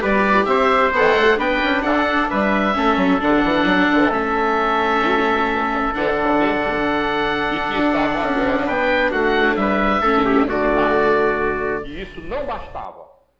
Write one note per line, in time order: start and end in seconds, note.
0.00 0.45 G3
0.00 0.91 G4
0.00 0.46 B4
0.00 0.45 D5
0.45 0.91 C4
0.45 1.38 C5
0.45 0.90 E5
0.91 1.14 B3
0.91 1.36 A4
0.91 1.39 F#5
1.14 1.37 A3
1.36 1.61 B3
1.36 2.73 D4
1.36 1.84 B4
1.36 1.82 G5
1.63 1.83 C#4
1.82 2.28 D4
1.82 2.30 A4
1.82 2.27 F#5
2.30 2.76 G3
2.30 2.75 B4
2.30 3.21 E5
2.73 2.96 A3
2.73 3.19 C#4
2.73 8.66 A4
2.96 3.19 F#3
3.20 3.44 D3
3.20 4.11 D4
3.20 4.12 F#5
3.44 3.64 E3
3.64 3.87 F#3
3.91 4.10 D3
4.10 5.92 A3
4.10 5.93 C#4
4.10 5.94 E5
5.93 7.72 D3
5.93 10.02 D4
5.93 8.67 F#5
7.72 8.17 D4
8.21 8.67 C#4
8.66 9.12 B3
8.66 9.11 B4
8.66 9.11 G5
9.11 9.56 A3
9.11 9.56 F#4
9.11 9.56 F#5
9.56 10.01 G3
9.56 10.01 B4
9.56 10.47 E5
10.01 10.46 A3
10.01 10.47 C#4
10.01 10.23 A4
10.25 10.47 G4
10.47 11.84 D3
10.47 11.83 A3
10.47 11.84 F#4
10.47 11.85 D5